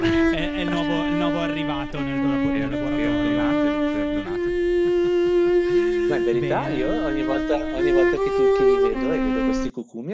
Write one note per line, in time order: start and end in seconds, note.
0.00 0.38 E4
0.38 1.93 D4
1.95 2.70 C#4
2.70 4.26 D4
4.26 6.60 F4
6.61 7.78 D#4
7.78 8.15 F4
8.15 8.93 G4
8.93 9.70 C4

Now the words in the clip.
È, è il, nuovo, il nuovo arrivato nel, labo- nel Per- laboratorio. Perdonatelo, perdonatelo. Ma in verità Bene. io ogni volta, ogni volta che, ti- che vi vedo e vedo questi cucù mi